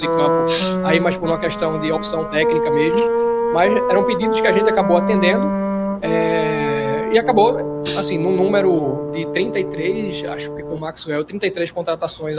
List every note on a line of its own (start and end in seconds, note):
0.00 0.58 E3
0.58 1.18 F#3
1.22 2.39 G#3
2.39 3.59 A#3
3.60 4.19 B3
4.19 4.77 A3
4.77 5.97 G3
6.02 7.19 A3
7.19 10.78 D3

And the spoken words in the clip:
De campo, aí, mas por uma questão de opção técnica mesmo. Mas eram pedidos que a gente acabou atendendo. É, e acabou, assim, num número de 33, acho que com o Maxwell, 33 contratações